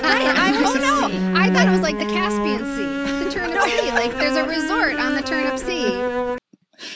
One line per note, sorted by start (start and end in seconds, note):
0.00 0.36 C4
0.36 1.10 C#4
1.10 1.85 F#3
1.86 2.59 G#3
2.59 3.34 C#4
3.37 4.12 A#3
4.12 4.49 C4
4.50 4.87 D#4
4.90 5.22 D4
5.22 5.59 C4
5.63 6.38 B3